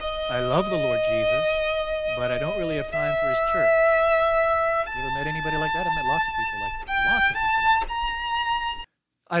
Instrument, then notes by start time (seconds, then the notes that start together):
violin
0.00 D#5
2.92 E5
4.86 A5
6.87 G5
7.34 A5
7.88 A#5